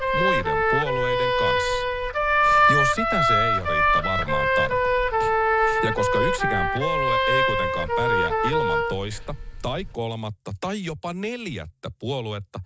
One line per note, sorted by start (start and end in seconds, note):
0.00 0.43 C5
0.44 0.85 A4
0.85 2.13 B4
2.14 2.96 D5
2.96 3.60 E5
3.64 4.03 D5
4.03 4.24 E5
4.27 4.69 C5
4.69 5.11 B4
5.11 5.96 A4
5.96 6.38 B4
6.38 6.80 G4
6.80 7.86 C5
7.88 8.30 A#4
8.30 8.51 A4
8.51 8.93 A#4